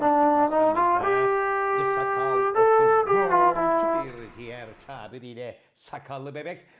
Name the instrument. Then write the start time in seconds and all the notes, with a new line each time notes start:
trombone
0.00 D4
0.50 D#4
0.75 F4
1.02 G4
2.54 A4
3.06 G4
3.30 F4
3.55 E4